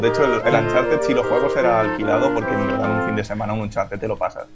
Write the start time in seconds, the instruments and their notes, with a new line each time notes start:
0.00 bassoon D#3, clarinet G4, oboe A#4, flute D#5
0.41 bassoon A3, clarinet F4, oboe C5, flute F5
0.61 flute D#5
0.79 bassoon A#3, flute D5
0.98 clarinet G4, oboe A#4
1.10 clarinet G#4
1.20 bassoon D#3, clarinet G4, flute C5
1.59 bassoon F3, clarinet F4, oboe A4
1.78 clarinet D#4
1.98 bassoon A#2, clarinet D4, oboe F4, flute A#4
2.39 bassoon E3, clarinet C4, oboe G4, flute C5
2.80 bassoon F3, oboe F4, flute A4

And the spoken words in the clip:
De hecho, el, Uncharted, si lo juego, será alquilado porque en verdad en un fin de semana un Uncharted te lo pasas.